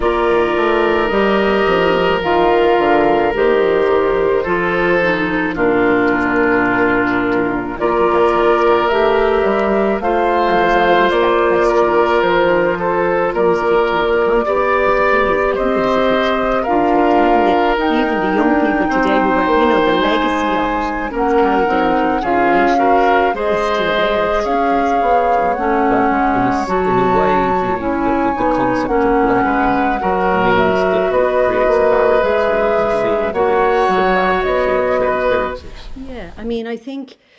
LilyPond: <<
  \new Staff \with { instrumentName = "flute" } { \time 4/4 \tempo 4 = 54 d''4 dis''4 f''4 c''4~ | c''4 ais'2 d''4 | e''4 f''4 d''4 c''4 | d''2 dis''4 f''4 |
g''2 gis''4 fis''4 | f''4 dis''4 f''4 fis''4 | a''4 gis''4 fis''4. e''8 | dis''4 e''4 fis''4 dis''4 | }
  \new Staff \with { instrumentName = "oboe" } { \time 4/4 ais'1 | a'4 f'2 ais'4~ | ais'4 c''4. ais'4 a'8 | ais'4 d''4 c''4 ais'4~ |
ais'4 c''2 ais'4 | gis'8 ais'8 c''4 cis''2~ | cis''2~ cis''8 b'8 ais'4 | b'2 cis''4. b'8 | }
  \new Staff \with { instrumentName = "clarinet" } { \time 4/4 f'4 g'4 f'4 g'4 | f'8 dis'8 d'2 f'4 | g'4 f'2.~ | f'4 g'2 f'4 |
dis'2. cis'8 dis'8 | f'8 fis'8 gis'2 cis'4 | fis'4 e'8 dis'8 cis'4 fis'4~ | fis'4 gis'4 fis'2 | }
  \new Staff \with { instrumentName = "bassoon" } { \time 4/4 ais8 a8 g8 f8 dis8 d8 dis4 | f4 ais,2 ais4 | a8 g8 a4 ais4 f4 | ais4 b4 c'4 d'4 |
dis'8 d'8 c'8 ais8 gis4 ais8 c'8 | cis'4 gis4 cis'8 b8 a8 gis8 | fis4 cis'8 b8 ais8 gis8 fis4 | b8 ais8 gis4 ais8 fis8 b4 | }
>>